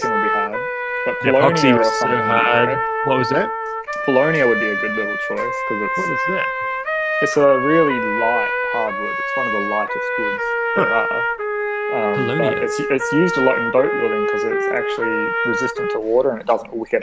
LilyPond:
\new Staff \with { instrumentName = "trumpet" } { \time 4/4 \tempo 4 = 120 a'4 b'2 a'4~ | a'2.~ a'8. d''16~ | d''2~ d''8. c''4~ c''16~ | c''4.~ c''16 dis''4 cis''4 b'16~ |
b'4.~ b'16 cis''2 b'16~ | b'8. ais'2 gis'4~ gis'16~ | gis'2 ais'4. gis'8~ | gis'4 g'8 gis'8 ais'4. gis'8 | }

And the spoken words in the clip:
shaping would be hard. But Paulownia or something so hard. great. What was that? Paulownia would be a good little choice because it's What is that? it's a really light hardwood. It's one of the lightest woods there are. Um. It's it's used a lot in boat building because it's actually resistant to water and it doesn't wick it